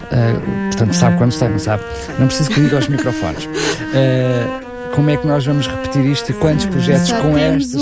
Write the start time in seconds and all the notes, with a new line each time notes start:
0.00 A#3
0.18 G#3
0.45 G3
0.86 F3
1.23 D#3
1.67 A#3
2.10 C4
2.54 D4
2.90 D#4
3.37 D#3
3.77 D#4
4.21 C4
4.62 B3
5.45 C4
6.06 A#3
6.30 G#3
6.53 G3
6.71 F3
7.12 C4
7.31 A#3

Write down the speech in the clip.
Uh, portanto, sabe quantos tem, não sabe? Sei. Não preciso que diga aos microfones. Como é que nós vamos repetir isto e quantos Sim, projetos só com temos estes?